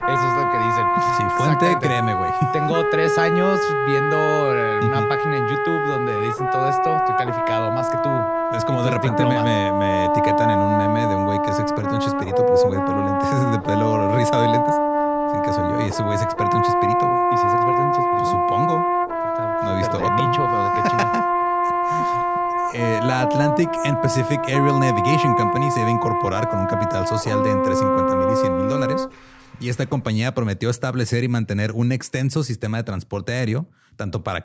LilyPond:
\new Staff \with { instrumentName = "trombone" } { \time 4/4 \tempo 4 = 66 f'2 fis'4 gis'4~ | gis'2. fis'4 | e'2 d'2~ | d'4 cis'8 b8 cis'4 d'4~ |
d'4. e'8 f'2~ | f'4 e'4 f'2~ | f'4 e'8 d'8 e'4 f'4~ | f'4 e'4 c'2 | }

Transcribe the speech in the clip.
Eso es lo que dicen. Sí, fuente, créeme, güey. Tengo tres años viendo eh, una página en YouTube donde dicen todo esto. Estoy calificado más que tú. Es como de repente me- me etiquetan en un meme de un güey que es experto en Chespirito porque es un güey de pelo lentes, de pelo rizado y lentes. Dicen que soy yo y ese güey es experto en Chespirito, güey. ¿Y si es experto en Chespirito? Pues supongo. Está no he visto otro. nicho, pero qué chingón. Eh, la Atlantic and Pacific Aerial Navigation Company se debe incorporar con un capital social de entre 50 mil y 100 mil dólares. Y esta compañía prometió establecer y mantener un extenso sistema de transporte aéreo, tanto para